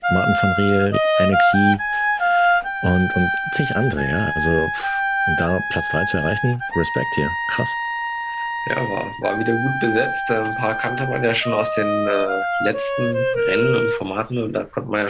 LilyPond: \new Staff \with { instrumentName = "clarinet" } { \time 4/4 \tempo 4 = 137 f''2 dis''4 f''8 g''8 | gis''4 f''4 g''2~ | g''4 gis''2 g''4~ | g''8 gis''2~ gis''8 g''16 ais''8.~ |
ais''1~ | ais''4 g''2.~ | g''2 dis''2 | f''4 cis''4 c''8 ais'4. | }